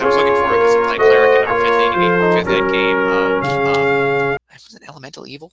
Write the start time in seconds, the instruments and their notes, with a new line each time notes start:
0.00 tuba C#4, trombone F4, horn G#4, trumpet C#5
0.49 tuba A#3, horn A#4
0.97 tuba A3, trombone F#4, horn C5, trumpet D#5
1.45 tuba A#3, trombone F4, horn A#4, trumpet C#5
1.93 tuba F3, horn A4, trumpet C5
2.20 trombone D#4
2.43 tuba F#3, trombone C#4, trumpet A#4, horn A#4
3.41 tuba C#3, horn G#4, trumpet F5